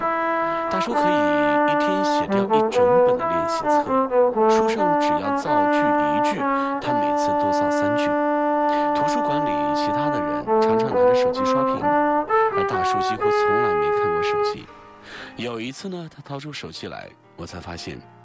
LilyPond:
\new Staff \with { instrumentName = "trombone" } { \time 4/4 \tempo 4 = 132 e'2 d'2~ | d'4 g8 a8 b4 e'4 | d'8 c'8 b8 a4 d'4 cis'8 | d'2 cis'4 d'4~ |
d'1~ | d'2. a4 | b4 c'4 d'4 a'8 g'8 | fis'4 gis'2. | }